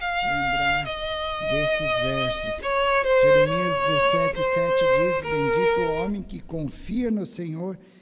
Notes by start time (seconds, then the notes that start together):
0.00 F5
0.85 D#5
2.62 C#5
3.04 C5
3.46 C#5
4.35 C5
5.23 A#4